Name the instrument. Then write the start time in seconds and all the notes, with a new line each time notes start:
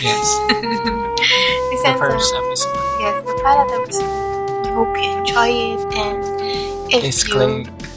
saxophone
0.02 G#4
0.62 A#4
1.29 B4
2.57 C#5
3.23 B4
3.88 G4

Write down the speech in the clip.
Yes. this the first our, episode. yes, the pilot episode. We hope you enjoy it and if Please you click